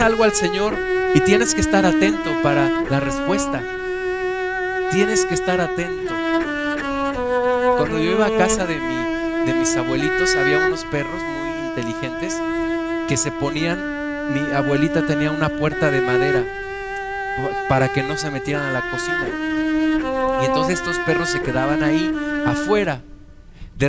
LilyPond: \new Staff \with { instrumentName = "cello" } { \time 4/4 \tempo 4 = 84 gis'4 fis'4 dis'4 e'4 | cis'4 fis'2.~ | fis'8 e'8 d'8 cis'8 b4 a4 | e'2 fis'4 e'4~ |
e'2. d'4~ | d'2 fis'4 g'4~ | g'2 f'4 dis'4 | c'4 f'4 dis'4 d'4 | }